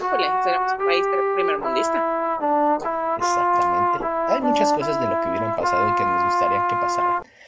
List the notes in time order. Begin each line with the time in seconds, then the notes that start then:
0.00 F#4
0.79 G4
1.63 E4
2.40 D4
2.83 E4
3.20 F4
4.01 E4
4.41 D4
4.80 E4
5.62 F4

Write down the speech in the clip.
seríamos un país primer mundista. Exactamente. Hay muchas cosas de lo que hubieran pasado y que nos gustaría que pasaran.